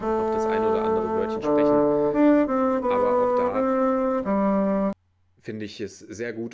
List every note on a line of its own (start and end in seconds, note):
0.00 1.39 A3
1.41 2.12 D3
2.12 2.47 D4
2.47 2.81 C4
2.81 3.51 B3
3.52 4.23 C4
4.24 4.93 G3